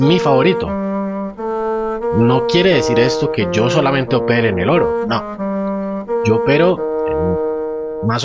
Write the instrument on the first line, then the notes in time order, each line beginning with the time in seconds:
bassoon
0.00 A#3
0.64 G3
1.37 A3
1.99 A#3
2.69 D#3
3.38 F3
4.05 A#2
4.73 A#3
5.07 G#3
5.37 G3
6.06 A#3
6.75 D#3